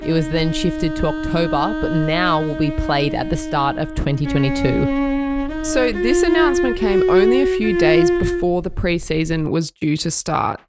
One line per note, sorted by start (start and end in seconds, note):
0.00 4.23 D#4
4.23 5.49 C#4
5.49 5.91 D#4
5.93 6.78 F4
6.78 7.61 F#4
7.61 8.46 F4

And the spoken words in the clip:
It was then shifted to October, but now will be played at the start of 2022. So, this announcement came only a few days before the preseason was due to start.